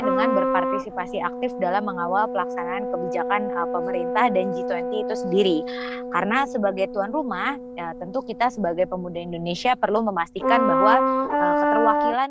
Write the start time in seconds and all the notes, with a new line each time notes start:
0.00 C4
0.83 B3
10.42 C4
11.31 D4